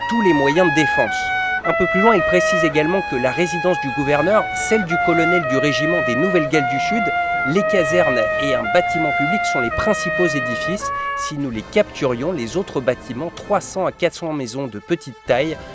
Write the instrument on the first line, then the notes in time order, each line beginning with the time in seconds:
trumpet
0.00 A#5
0.55 G#5
1.06 F#5
1.63 E5
2.16 D#5
2.73 G#5
4.30 F#5
4.89 F5
5.42 D#5
6.52 F5
7.55 D#5
8.63 F5
9.70 D#5
10.80 C#5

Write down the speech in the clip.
tous les moyens de défense. Un peu plus loin, il précise également que la résidence du gouverneur, celle du colonel du régiment des Nouvelles-Galles du Sud, les casernes et un bâtiment public sont les principaux édifices. Si nous les capturions, les autres bâtiments, 300 à 400 maisons de petite taille,